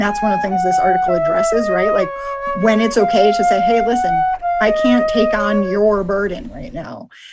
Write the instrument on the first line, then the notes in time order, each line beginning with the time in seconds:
flute
0.00 G#5
0.48 F#5
1.08 E5
1.54 D#5
2.00 C#5
2.97 F5
3.88 F#5
4.41 F5
4.64 D#5
5.35 C#5